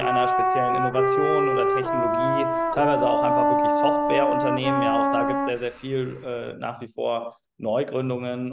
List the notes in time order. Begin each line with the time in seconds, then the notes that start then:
0.00 F#4
0.94 G4
1.84 E4
2.77 D4
4.61 C#4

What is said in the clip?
einer speziellen Innovation oder Technologie, teilweise auch einfach wirklich Softwareunternehmen. Ja, auch da gibt es sehr, sehr viel äh, nach wie vor Neugründungen.